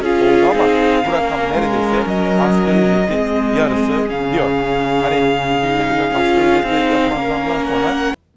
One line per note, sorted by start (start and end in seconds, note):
0.00 0.51 C#4
0.00 0.52 F4
0.00 1.04 G#4
0.00 2.07 F5
0.52 1.04 C4
0.52 1.02 D#4
1.02 1.54 A#3
1.02 3.06 C#4
1.02 3.08 A#4
1.54 2.05 G#3
2.06 3.07 F#3
2.06 4.09 D#5
3.08 4.10 G#3
3.08 4.08 C4
3.08 7.15 G#4
4.08 6.11 C#3
4.08 5.60 C#4
4.08 7.64 F5
5.62 6.13 D#4
6.11 6.61 C#4
6.11 6.64 F4
6.62 7.12 C4
6.62 7.15 D#4
7.12 8.13 A#3
7.12 8.14 C#4
7.12 8.14 A#4
7.64 8.14 F#5